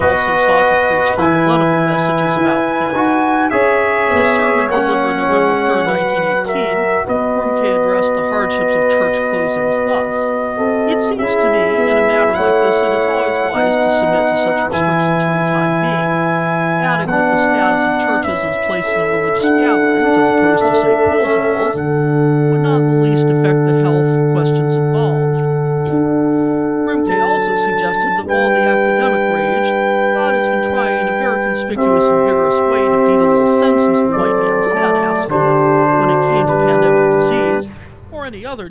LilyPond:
<<
  \new Staff \with { instrumentName = "trumpet" } { \time 4/4 \tempo 4 = 51 dis''4 gis''2 e''4 | fis''4. e''8 dis''2~ | dis''4. e''4 fis''4.~ | fis''8 gis''2 fis''4 e''8~ |
e''8 fis''4 e''4 fis''4.~ | fis''2. a''4 | g''2. e''4~ | e''4 d''4 c''4 b'4 | }
  \new Staff \with { instrumentName = "horn" } { \time 4/4 b'2. cis''4~ | cis''4 b'8 ais'8 b'2~ | b'4 a'8 gis'4 cis''4 b'8~ | b'1 |
a'1~ | a'1 | b'2. g'4~ | g'4 a'4 g'8 fis'8 g'4 | }
  \new Staff \with { instrumentName = "trombone" } { \time 4/4 fis'4 e'4. fis'8 gis'4 | cis'4 fis'2.~ | fis'4. e'2 dis'8~ | dis'8 e'2 d'4 e'8~ |
e'4 d'4 cis'8 d'4.~ | d'1~ | d'2. c'4~ | c'4. a8 d'2 | }
  \new Staff \with { instrumentName = "tuba" } { \time 4/4 b4 e4 e'8 dis'8 cis'8 b8 | ais8 gis8 fis4 b2~ | b4 c'8 cis'8 b8 a4 b8~ | b8 e2 b4 cis'8~ |
cis'8 d'4 a4 d4.~ | d2 d'4 fis4 | g2. c'4~ | c'4 fis4 d4 g4 | }
>>